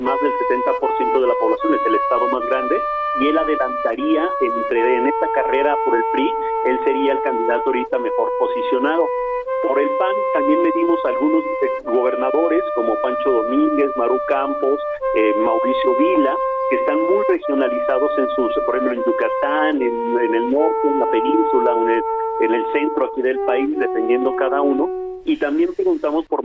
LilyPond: \new Staff \with { instrumentName = "saxophone" } { \time 4/4 \tempo 4 = 76 b'4 a'8 b'8 cis''4 d''4~ | d''4 cis''4 a'2~ | a'2 b'2 | c''2. d''4~ |
d''2. c''4~ | c''2 d''2 | c''4 ais'4 a'2~ | a'4. g'8 fis'2 | }